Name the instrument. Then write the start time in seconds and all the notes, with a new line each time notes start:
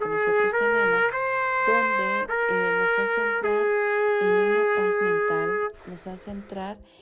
trumpet
0.00 G#4
0.52 A#4
1.12 C5
2.28 A#4
3.42 G#4